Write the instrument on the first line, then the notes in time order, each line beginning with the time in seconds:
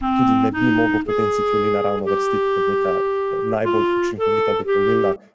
clarinet
0.01 C4
0.51 D#4
1.05 G#4
2.03 G4
3.62 F4
4.16 A4
4.65 G4